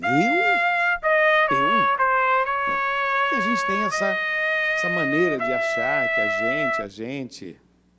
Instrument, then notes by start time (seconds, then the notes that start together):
trumpet
0.02 F5
1.02 D#5
1.48 C#5
1.98 C5
2.45 C#5
3.91 D#5
5.39 E5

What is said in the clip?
Eu? Eu? Não. Porque a gente tem essa, essa maneira de achar que a gente, a gente.